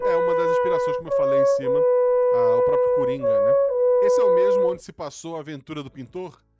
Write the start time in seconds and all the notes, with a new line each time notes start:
0.00 B4
1.07 C#5
1.62 B4
3.20 C#5
3.69 B4